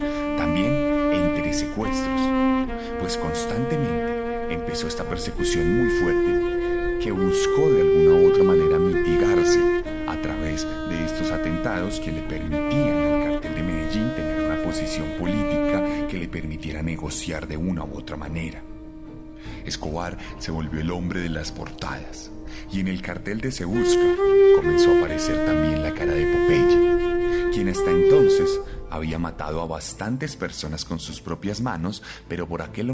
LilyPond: \new Staff \with { instrumentName = "viola" } { \time 4/4 \tempo 4 = 67 d'2 c'4 ais4~ | ais2 f'2 | g'2 f'4 dis'4~ | dis'2 d'4 dis'4~ |
dis'4 d'4 dis'2~ | dis'1~ | dis'2~ dis'8 f'8 g'8 f'8 | dis'4 f'2 g'4 | }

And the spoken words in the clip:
También entre secuestros, pues constantemente empezó esta persecución muy fuerte que buscó de alguna u otra manera mitigarse a través de estos atentados que le permitían al cartel de Medellín tener una posición política que le permitiera negociar de una u otra manera. Escobar se volvió el hombre de las portadas y en el cartel de Se Busca comenzó a aparecer también la cara de Popeye, quien hasta entonces había matado a bastantes personas con sus propias manos, pero por aquel